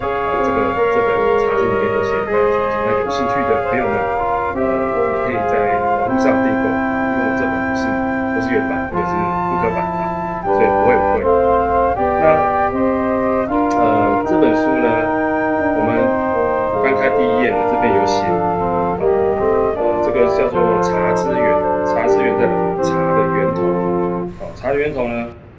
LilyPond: <<
  \new Staff \with { instrumentName = "flute" } { \time 4/4 \tempo 4 = 79 f''2 dis''2 | f''2 e''4 f''4 | g''2.~ g''8. a''16~ | a''4.~ a''16 g''4 f''4 g''16~ |
g''8. dis''4 f''4 g''4~ g''16~ | g''2 f''2~ | f''4 dis''4 d''4 c''4 | d''8 c''8 ais'4 c''4 a'4 | }
  \new Staff \with { instrumentName = "saxophone" } { \time 4/4 cis''2. c''4 | cis''8. c''16 ais'4 c''2~ | c''1~ | c''4.~ c''16 b'4 c''4 d''16~ |
d''8. c''4 ais'2~ ais'16~ | ais'4 c''2 ais'4 | a'4 g'4 f'8 g'8 a'4~ | a'4 g'2 f'4 | }
  \new Staff \with { instrumentName = "trombone" } { \time 4/4 gis'4 ais'2 gis'4~ | gis'4 g'8 f'8 g'4 gis'8 f'8 | e'2.~ e'8. f'16~ | f'8. e'4 d'4 c'4 g'16~ |
g'4.~ g'16 f'4 dis'4~ dis'16~ | dis'2. d'4~ | d'8 c'8 ais8 c'8 d'8 e'8 f'8 dis'8 | d'2 c'2 | }
  \new Staff \with { instrumentName = "tuba" } { \time 4/4 cis'8 c'8 ais8 gis8 g4 gis4 | cis'2 c'8 ais8 gis4 | c'2.~ c'8. f16~ | f4.~ f16 g4 a4 b16~ |
b8. c'4 d'4 dis'4~ dis'16~ | dis'8 d'8 c'8 ais8 gis8 a8 ais8 g8 | f4 g8 a8 ais4 f4 | fis4 g8 f8 e4 f4 | }
>>